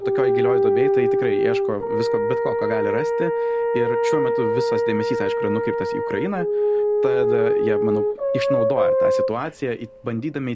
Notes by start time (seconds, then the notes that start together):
0.00 G4
1.79 A#4
6.35 G#4
8.18 C#5
8.74 C5